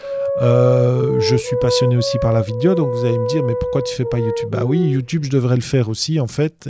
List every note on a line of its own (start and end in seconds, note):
0.00 0.91 C#5
0.92 1.43 A4
1.43 1.94 B4
1.94 2.46 C#5
2.47 4.01 B4
4.01 4.51 A#4
4.51 5.03 F#4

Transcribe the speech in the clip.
Euh, je suis passionné aussi par la vidéo, donc vous allez me dire, mais pourquoi tu fais pas YouTube? Bah oui, YouTube, je devrais le faire aussi, en fait.